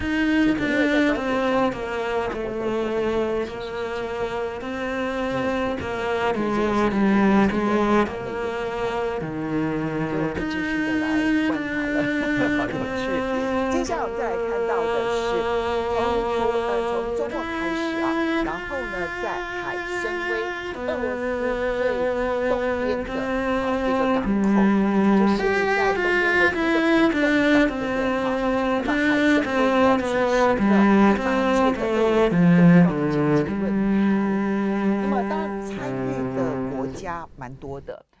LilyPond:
\new Staff \with { instrumentName = "cello" } { \time 4/4 \tempo 4 = 52 dis'8 d'8 c'8 ais8 a4 ais4 | c'4 ais8 gis8 g8 gis8 ais4 | dis4 dis'4 d'4 c'4 | ais2. e'4 |
f'2 b2 | c'4 g4 g'8 f'8 e'8 d'8 | c'4 d'8 c'8 b8 g8 c'8 a8 | f8 d8 g2 c4 | }